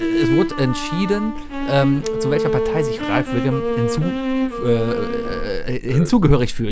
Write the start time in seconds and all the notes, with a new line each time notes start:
0.00 E4
0.49 D4
1.49 C#4
2.02 A3
2.99 D4
3.25 C4
3.50 A#3
4.01 C4
4.50 A#3